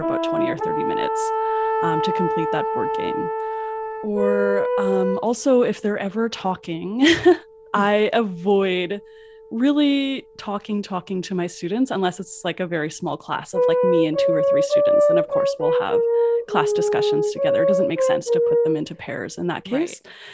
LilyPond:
\new Staff \with { instrumentName = "horn" } { \time 4/4 \tempo 4 = 102 e'4 a'2.~ | a'2. b'4~ | b'4 a'2.~ | a'1~ |
a'1~ | a'2. b'4 | cis''4 d''4 cis''8 b'8 ais'4 | gis'4. cis''4 c''8 ais'4 | }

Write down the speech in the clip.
about 20 or 30 minutes um, to complete that board game. Or um, also if they're ever talking i avoid really talking talking to my students unless it's like a very small class of like me and two or three students and of course we'll have class discussions together. It doesn't make sense to put them into pairs in that case.